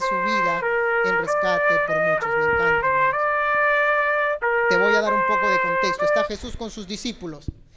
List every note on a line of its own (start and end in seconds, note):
0.00 0.62 C5
0.62 1.25 A#4
1.26 1.87 D5
1.87 2.19 D#5
2.21 2.82 A#4
2.82 3.12 C5
3.12 4.38 D5
4.42 5.05 A#4
5.06 5.98 C5
5.98 6.30 D5